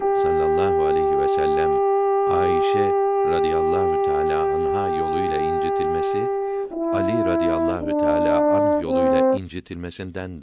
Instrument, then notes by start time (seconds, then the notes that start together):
horn
0.00 G4
6.71 E4
7.80 D4
8.85 C4